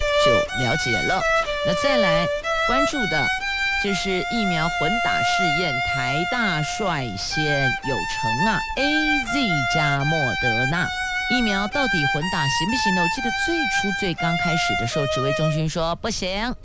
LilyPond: \new Staff \with { instrumentName = "violin" } { \time 4/4 \tempo 4 = 123 d''4 fis''4. e''8 d''4~ | d''4 e''4 fis''4 g''4 | f''1~ | f''2. g''4 |
a''2 g''4 f''4~ | f''8 g''4. fis''2 | g''4 ais''4 a''4 g''4~ | g''4 f''4. dis''4. | }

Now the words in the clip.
就了解了。那再来关注的。就是疫苗混打试验，台大率先有成啊！AZ 加莫德纳 疫苗到底混打行不行呢？我记得最初最刚开始的时候，指挥中心说不行。